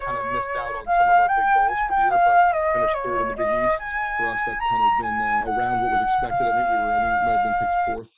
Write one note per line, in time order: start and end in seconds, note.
0.00 0.84 C#5
0.86 1.28 F5
1.28 1.68 G5
1.68 1.89 G#5
1.89 2.10 G5
2.11 2.52 F5
2.52 2.94 D#5
2.94 3.35 C#5
3.36 3.78 D#5
3.78 4.59 G#5
4.59 5.01 A#5
5.02 5.44 G#5
5.44 6.28 F#5
6.28 7.96 F5